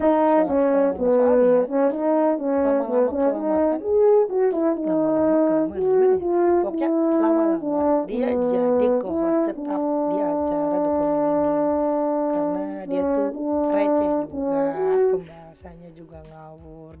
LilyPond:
\new Staff \with { instrumentName = "horn" } { \time 4/4 \tempo 4 = 126 dis'4 cis'4 b4. cis'8 | dis'4 cis'4 b8 cis'8 dis'4 | gis'4 fis'8 e'8 dis'2 | fis'4 f'4 e'2 |
d'4 b2 e'4 | d'1~ | d'2. cis'4 | d'2 cis'4 fis'4 | }